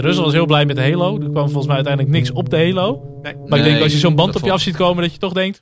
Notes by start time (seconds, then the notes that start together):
0.00 D3
2.14 B2
2.82 C#3
3.56 D3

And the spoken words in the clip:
Russell was heel blij met de Halo. Er kwam volgens mij uiteindelijk niks op de Halo. Nee. Maar ik denk als je zo'n band dat op je vond- af ziet komen dat je toch denkt.